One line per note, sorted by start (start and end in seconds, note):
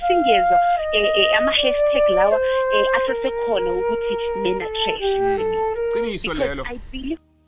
0.00 0.77 F5
0.77 1.53 D#5
1.56 2.30 D5
2.30 3.07 C5
3.07 4.59 A#4
4.59 4.98 A4
4.99 5.37 G4
5.37 5.74 A4
5.74 6.13 A#4